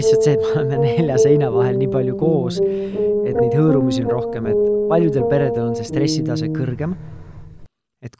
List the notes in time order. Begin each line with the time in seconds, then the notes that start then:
0.00 A3
0.73 A#3
1.12 A3
1.50 G3
2.21 F3
2.55 G3
2.93 G#3
3.34 A#3
3.67 C4
4.04 A#3
4.43 G#3
5.18 A#3
5.89 D#3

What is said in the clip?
lihtsalt see, et me oleme nelja seina vahel nii palju koos, et neid hõõrumisi on rohkem, et paljudel peredel on see stressitase kõrgem et